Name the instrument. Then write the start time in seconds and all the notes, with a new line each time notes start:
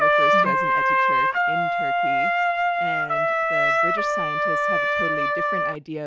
trumpet
0.00 D5
0.45 C5
1.34 F5
3.09 E5
3.97 D5